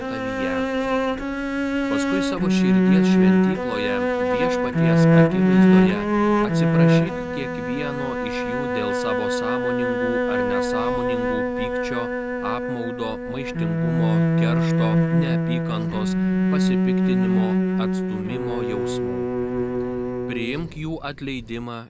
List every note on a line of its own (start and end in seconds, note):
0.00 1.18 C4
1.18 2.36 C#4
2.39 3.55 F#3
3.55 4.73 B3
4.74 5.30 E3
5.30 5.89 F#3
5.90 6.48 G#3
6.48 7.07 E3
7.07 13.54 B3
13.54 15.89 E3
15.93 18.28 F#3
18.28 20.64 B2